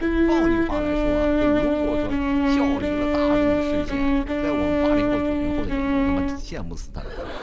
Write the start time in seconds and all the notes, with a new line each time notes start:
0.00 E4
0.70 D4
2.09 C#4
2.81 D4
3.89 C#4
4.27 D4
5.68 C#4